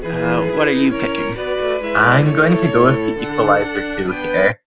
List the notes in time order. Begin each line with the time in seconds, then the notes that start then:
0.00 E3 E4 G#4 B4
0.50 E4
0.70 D#4
0.89 C#4 A#4 C#5
1.34 B3 F#4 B4 D5
1.60 A3
1.81 G#3 E4 E5
2.02 D5
2.24 A3 A4 C#5
2.71 A2
3.16 D3 D4 F#5
3.62 D4
4.07 B3 B4 G5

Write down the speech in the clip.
Uh, what are you picking? I'm going to go with the Equalizer 2 here.